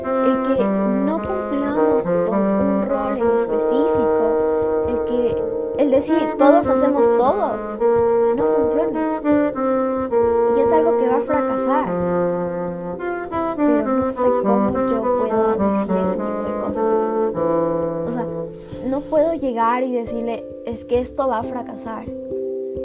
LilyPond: \new Staff \with { instrumentName = "bassoon" } { \time 4/4 \tempo 4 = 104 c'4 g4 gis4 dis8 f8 | g4 gis8 ais8 dis2~ | dis2~ dis8 dis'8 d'8 c'8 | ais8 gis4 ais4 dis4 dis'8 |
d'8 c'4 ais2 c'8~ | c'8 f2 f'8 e'8 d'8 | c'8 b8 g8 c'8 b8 a8 g8 fis8 | gis4 a4 e2 | }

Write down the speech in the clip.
El que no cumplamos con un rol en específico, el que el decir todos hacemos todo, no funciona. Y es algo que va a fracasar. Pero no sé cómo yo pueda decir ese tipo de cosas. O sea, no puedo llegar y decirle, es que esto va a fracasar.